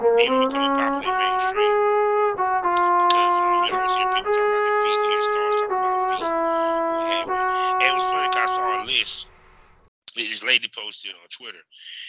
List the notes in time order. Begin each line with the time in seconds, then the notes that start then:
0.00 A#3
0.25 C4
0.50 C#4
1.05 F#4
1.55 G#4
2.37 F#4
2.63 F4
3.70 F#4
4.24 G#4
5.69 F#4
6.20 E4
7.28 F#4